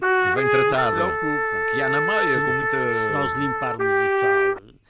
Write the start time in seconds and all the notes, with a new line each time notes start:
0.01 F#4
0.36 G#4
0.77 A4
3.79 G4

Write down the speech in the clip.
que, que vem tratada. preocupa. Que há na maia, Se- com muita. Se nós limparmos o sal,